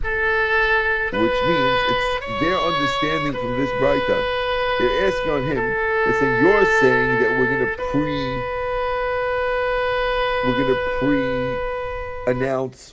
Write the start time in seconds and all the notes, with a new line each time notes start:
0.03 A4
1.12 B4
2.20 C#5
3.33 B4
5.55 A4
7.78 B4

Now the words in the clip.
giving them? which means it's their understanding from this Braita. They're asking on him. They're saying you're saying that we're going to pre, we're going to pre announce